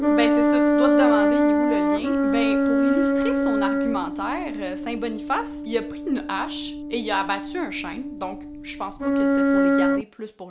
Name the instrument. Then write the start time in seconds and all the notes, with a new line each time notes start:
bassoon
0.00 D4
2.01 C#4
4.00 D4
8.98 C#4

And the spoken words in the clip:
Ben c'est ça, tu dois te demander, il est où le lien? Ben pour illustrer son argumentaire, euh, Saint Boniface, il a pris une hache et il a abattu un chêne, donc je pense pas que c'était pour les garder plus pour